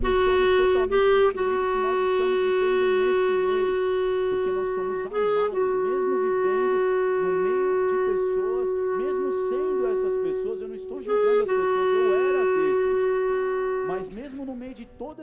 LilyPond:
\new Staff \with { instrumentName = "clarinet" } { \time 4/4 \tempo 4 = 136 fis'2 g'4 fis'4~ | fis'1~ | fis'2.~ fis'8 gis'8~ | gis'8 fis'2.~ fis'8~ |
fis'1~ | fis'1~ | fis'4 gis'4 fis'2~ | fis'1 | }